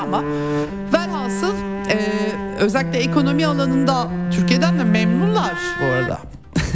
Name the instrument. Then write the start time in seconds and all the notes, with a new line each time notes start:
cello
0.00 D3
0.68 G3
2.75 E3
4.08 F3
5.43 F4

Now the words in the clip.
ama velhasıl e, özellikle ekonomi alanında Türkiye'den de memnunlar bu arada.